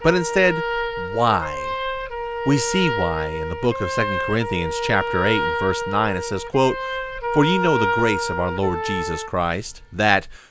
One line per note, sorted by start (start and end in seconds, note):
0.00 1.40 A#4
1.40 2.09 C5
2.09 3.68 A#4
3.70 4.39 C5
4.39 6.50 A#4
6.53 7.21 C5
7.21 8.61 A#4
8.61 9.32 A4